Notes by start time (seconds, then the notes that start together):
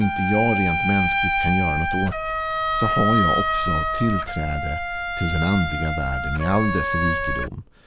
0.00 G5
2.11 D#5
4.26 F5
6.39 C#5